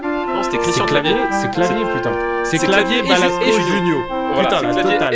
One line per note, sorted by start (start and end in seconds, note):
0.00 0.26 D4
0.00 1.02 F4
0.00 0.27 F5
0.00 1.03 A5
0.26 0.51 C4
0.26 0.52 E5
0.51 0.77 A#3
0.51 1.03 D5
0.80 1.01 A3
1.01 1.27 A#3
1.01 1.53 E4
1.01 1.53 G4
1.01 1.54 G5
1.29 1.53 G3
1.53 2.02 A3
1.53 2.54 F4
1.53 2.04 C5
1.53 1.79 F5
1.81 3.05 G5
2.02 2.53 A#3
2.02 2.54 D5
2.54 3.07 C4
2.54 3.05 E4
2.54 4.83 C5
3.05 4.08 F3
3.05 4.08 F4
3.05 4.06 A5
4.08 4.59 C4
4.08 4.58 E4
4.08 4.59 G5
4.58 5.07 D4
4.58 5.07 F4
4.58 5.07 F5
4.84 5.07 B4